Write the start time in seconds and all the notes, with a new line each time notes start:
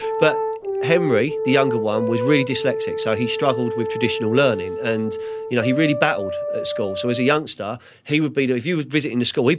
0.00 A4
0.62 G4
1.27 A4
1.89 B4
2.48 A4
5.59 D5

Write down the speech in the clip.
But Henry, the younger one, was really dyslexic, so he struggled with traditional learning, and you know he really battled at school. So as a youngster, he would be the, if you were visiting the school, he'd